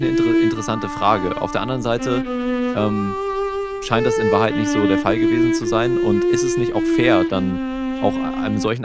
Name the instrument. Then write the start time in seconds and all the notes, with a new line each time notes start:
viola
0.00 E4
0.55 D4
1.97 C4
2.25 B3
2.77 G4
3.91 A4
4.49 D4
5.06 E4
5.62 F4
6.74 E4
7.30 C4